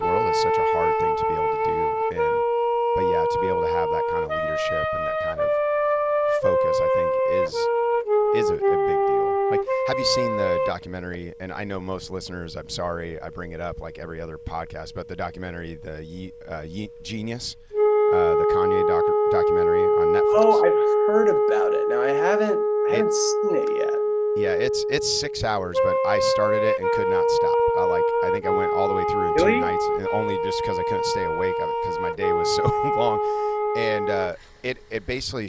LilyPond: \new Staff \with { instrumentName = "saxophone" } { \time 4/4 \tempo 4 = 56 a'2 ais'2 | dis''4 d''4 c''4 ais'8 gis'8 | g'4 c''4 ais'2~ | ais'1~ |
ais'8 gis'2.~ gis'8~ | gis'1 | c''4 ais'4. gis'4. | ais'2 gis'2 | }